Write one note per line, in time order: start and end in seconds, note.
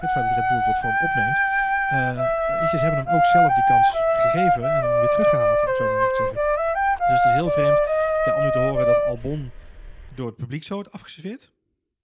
0.00 0.81 F#5
0.81 2.13 G5
2.16 3.03 E5
3.05 3.48 F5
3.48 3.92 G5
3.93 4.35 E5
4.35 4.57 F5
4.61 4.82 E5
4.82 5.66 D5
5.66 6.32 C5
6.35 6.56 D5
6.56 6.75 E5
6.75 6.97 G5
6.99 7.43 F5
7.45 7.86 D5
7.86 8.73 D#5
8.73 9.17 D5